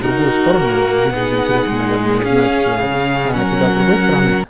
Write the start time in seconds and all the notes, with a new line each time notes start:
0.00 D#4 F#4 A#4 F#5
0.55 A#3
1.10 B3 D#4 G#4
1.66 G#3
2.23 C#4 F5
2.79 C#3
3.33 F#3 A#4 F#5